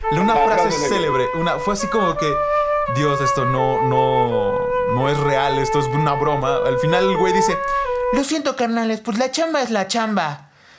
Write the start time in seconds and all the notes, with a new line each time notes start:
0.02 A4
0.69 B4
1.78 C#5
2.14 D5
2.86 C#5
3.56 A4
4.29 B4
4.99 A4
6.44 B4
7.14 A4
7.49 C#5
7.84 B4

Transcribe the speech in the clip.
una La frase, frase célebre. Una, fue así como que, Dios, esto no, no, no es real, esto es una broma. Al final el güey dice, lo siento, carnales, pues la chamba es la chamba.